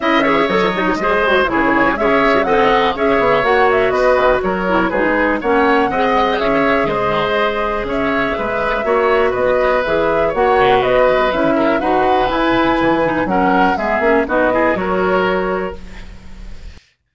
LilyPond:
<<
  \new Staff \with { instrumentName = "flute" } { \time 4/4 \tempo 4 = 122 e''4 dis''2 cis''4 | e''4 fis''4 e''4 fis''8 e''8 | dis''4 cis''4 b'4 fis''4~ | fis''4 e''4 dis''2 |
e''2. dis''4 | e''4 fis''4 dis''4 e''4 | fis''4 gis''2 fis''4 | e''4 dis''4 cis''2 | }
  \new Staff \with { instrumentName = "oboe" } { \time 4/4 dis''8 cis''4. c''4 gis'4 | cis''4 dis''4 cis''2 | b'4 ais'4 gis'4 cis''4 | dis''4 cis''4 c''2 |
cis''4 b'4 cis''4 b'4~ | b'4 cis''4 b'4. ais'8 | b'2. ais'4 | gis'4 fis'8 gis'8 ais'2 | }
  \new Staff \with { instrumentName = "clarinet" } { \time 4/4 e'8 gis'8 a'8 dis'8 gis'8 fis'8 e'4 | gis'4 a'4 gis'4 fis'4~ | fis'4. e'8 dis'4 cis'4 | gis'1~ |
gis'2 fis'2 | gis'4 fis'2 e'4 | fis'4 e'4. dis'8 cis'4 | b8 cis'8 dis'8 e'8 fis'2 | }
  \new Staff \with { instrumentName = "bassoon" } { \time 4/4 cis'4 fis4 gis4 cis4 | cis'4 c'4 cis'8 b8 ais4 | b4 fis4 gis4 ais4 | c'4 cis'4 gis2 |
cis'4 gis4 ais4 b4 | e4 ais4 b4 cis'4 | dis'4 e'4 e4 fis4 | gis8 ais8 b4 fis2 | }
>>